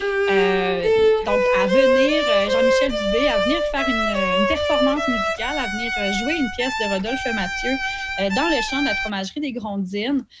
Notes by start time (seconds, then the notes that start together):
0.00 G4
0.83 A4
1.25 B4
1.67 C5
2.08 D5
2.47 C5
2.89 D5
3.77 E5
4.13 C#5
4.54 D5
4.97 E5
5.37 F#5
6.58 A5
7.06 G5
8.29 A5
8.68 G5